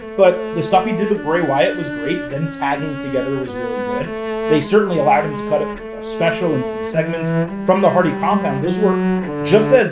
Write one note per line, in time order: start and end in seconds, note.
0.00 1.15 A3
1.15 2.31 D4
2.32 3.46 C#4
3.46 4.03 B3
4.05 4.62 A3
4.62 5.77 G#3
5.77 6.93 A3
6.93 7.48 E3
7.48 8.63 G3
8.65 9.23 F#3
9.26 9.80 D3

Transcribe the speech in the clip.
But the stuff he did with Bray Wyatt was great. Them tagging together was really good. They certainly allowed him to cut a special and some segments from the Hardy compound. Those were just as